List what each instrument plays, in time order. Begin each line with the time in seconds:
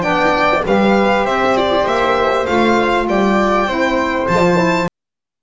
0.00 double bass B3, saxophone D4, flute D5, violin G5
0.65 double bass G3, saxophone G4, flute B4, violin F5
1.24 double bass C4, flute C5, violin E5
1.56 violin D5
1.85 double bass A#3, violin E5
2.45 double bass A3, saxophone F4, violin F5
3.07 double bass G3, flute D5, violin G5
3.65 double bass C4, saxophone E4, flute C5
4.27 double bass F3, saxophone F4, violin A5
4.54 saxophone E4